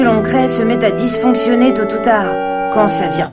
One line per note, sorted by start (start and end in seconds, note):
0.00 1.09 E3
0.00 1.12 B3
0.00 1.09 G4
0.00 2.19 E5
1.09 1.62 A3
1.09 3.26 C#4
1.09 2.18 A4
1.62 2.16 G3
2.19 2.73 F#3
2.19 3.26 A#4
2.19 3.26 G5
2.74 3.26 E3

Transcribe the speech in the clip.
l'on crée se met à dysfonctionner tôt ou tard. Quand ça vire